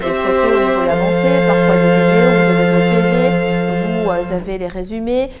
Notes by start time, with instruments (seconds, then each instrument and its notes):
0.00 cello C4, viola G4, violin C5 E5
0.88 cello F3, viola A4, violin F5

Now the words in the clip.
des photos au niveau de l'avancée, parfois des vidéos. Vous avez vos PV. Vous euh, avez les résumés.